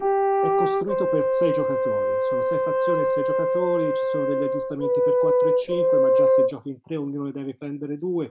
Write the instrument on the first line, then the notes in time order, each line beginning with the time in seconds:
horn
0.00 G4
0.87 C5
4.79 B4
5.68 C5